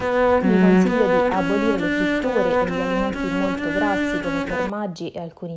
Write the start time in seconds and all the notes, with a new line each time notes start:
0.00 B3
0.42 F#3
0.87 B3
1.34 C#4
1.79 D4
2.23 B3
2.68 C4
3.13 C#4
3.58 D4
4.24 C#4
4.50 B3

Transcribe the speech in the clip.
Vi consiglio di abolire le fritture e gli alimenti molto grassi come formaggi e alcuni